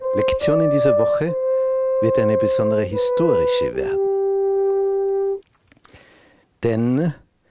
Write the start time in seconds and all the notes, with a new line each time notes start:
0.00 C5
0.40 D5
1.25 C5
2.91 B4
3.73 G4